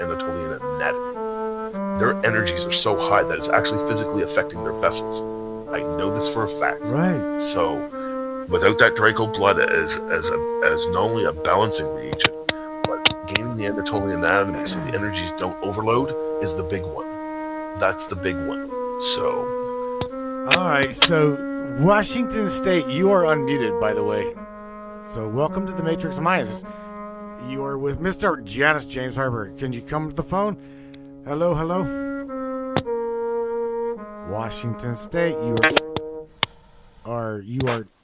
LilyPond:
\new Staff \with { instrumentName = "bassoon" } { \time 4/4 \tempo 4 = 53 c'8 b8 a8 g8 f8 e8 d4 | a,4 d4 d'4 c'8 ais8 | a4 ais4 dis4 dis'4 | d'4 dis'4 dis4 dis'4 |
cis'8 b4~ b16 c'8. cis'4 c'8~ | c'8 ais4 gis4 fis4 gis8~ | gis8 cis2.~ cis8 | cis'8 c'8 ais4 gis4 dis4 | }